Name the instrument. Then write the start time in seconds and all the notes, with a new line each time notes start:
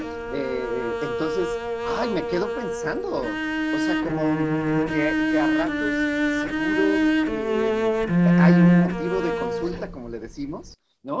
cello
0.00 A#3
3.23 D#4
4.08 D#3
4.87 D#4
5.67 D4
6.49 D#4
7.26 A3
8.08 F3
8.90 A#3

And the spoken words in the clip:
entonces, ay, me quedo pensando, o sea, como que, que a ratos seguro hay un motivo de consulta, como le decimos, ¿no?